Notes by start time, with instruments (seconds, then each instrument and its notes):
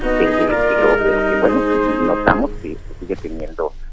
0.00 tuba B3, cello D#4, trumpet F#4, flute D#5
0.25 trumpet G#4
0.48 tuba A#3, cello F4, trumpet A#4, flute D5
0.76 tuba G#3
0.97 tuba G3, cello D#4, flute D#5
1.47 tuba G#3, trumpet G#4, flute C5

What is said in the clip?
eh, eh, pero, pero que bueno, notamos que sigue teniendo